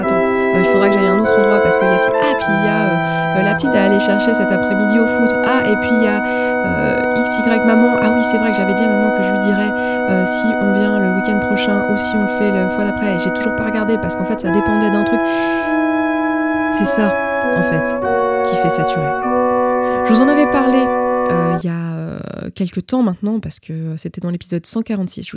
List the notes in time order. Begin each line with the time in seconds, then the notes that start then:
0.00 C4 E4 G4 E5
0.63 B3
1.21 A3 C5 F#5
1.80 G5
2.13 A5
2.40 E3 B4 G5
3.62 B3 D#4 F#5
14.42 E4 G#5
15.61 D#4
16.82 C#4 C#5
17.42 B3
18.01 A#3 F#4 F#5
19.21 B3 B4 D5